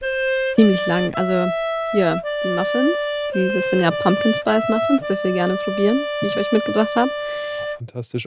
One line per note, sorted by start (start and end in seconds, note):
0.02 0.56 C5
0.56 1.11 D5
1.13 2.23 E5
2.23 3.32 D5
3.32 3.87 C5
3.88 4.44 D5
4.44 5.00 E5
5.00 7.78 D5